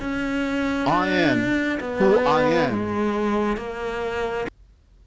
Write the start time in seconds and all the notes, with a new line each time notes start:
0.00 C#4
0.89 D4
1.80 B3
2.68 G#3
3.56 A#3